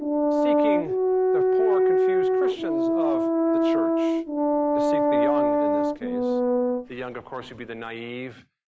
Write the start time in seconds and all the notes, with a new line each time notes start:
0.00 D4
0.85 F#4
2.56 E4
4.26 D4
6.00 B3